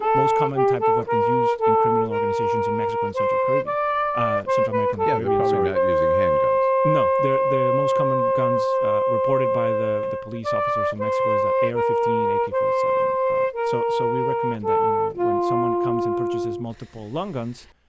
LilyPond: \new Staff \with { instrumentName = "saxophone" } { \time 4/4 \tempo 4 = 115 a'4 g'8 a'8 ais'4 a'4 | ais'2 c''4 d''4~ | d''8 c''8 b'8 a'8 g'4 c''4~ | c''1~ |
c''1 | d''4 c''4. ais'4. | c''2 ais'2 | a'4 f'2. | }